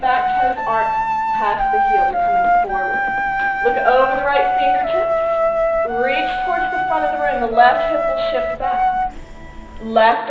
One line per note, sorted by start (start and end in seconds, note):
0.00 0.54 F#5
0.55 1.58 A5
1.58 2.11 G5
2.12 2.65 F5
2.68 4.28 G5
4.30 4.83 F#5
4.83 5.87 E5
5.87 7.48 F#5
7.50 8.57 E5
8.58 9.12 F#5